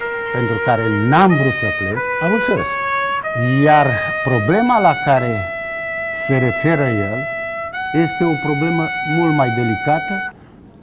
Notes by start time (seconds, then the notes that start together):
0.00 A#4
1.28 D#5
1.95 B4
2.56 C#5
3.23 D#5
4.50 F#5
5.15 E5
7.72 F#5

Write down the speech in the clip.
pentru care n-am vrut să plec. Am înțeles. Iar problema la care se referă el este o problemă mult mai delicată.